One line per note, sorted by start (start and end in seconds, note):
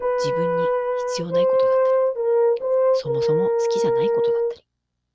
0.00 1.29 B4
1.30 2.15 C5
2.15 2.59 A#4
2.60 3.04 C5
3.04 4.57 A#4